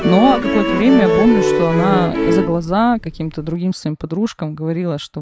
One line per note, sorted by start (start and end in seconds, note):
0.00 0.21 F#3
0.00 0.23 A3
0.00 0.42 F#4
0.00 0.42 D5
0.21 0.42 G#3
0.21 0.42 B3
0.42 0.64 A3
0.42 0.63 C#4
0.42 0.84 E4
0.42 0.83 C#5
0.65 0.84 G#3
0.65 0.86 B3
0.83 1.04 F#3
0.83 1.26 A3
0.83 1.68 A4
0.83 1.05 D5
1.04 1.25 E3
1.04 1.27 C#5
1.25 1.67 D3
1.25 1.68 F#4
1.25 2.11 B4
1.69 2.11 E3
1.69 1.89 E4
1.69 2.12 G#4
1.89 2.10 D4
2.12 2.56 A2
2.12 2.55 C#4
2.12 2.55 E4
2.12 2.56 A4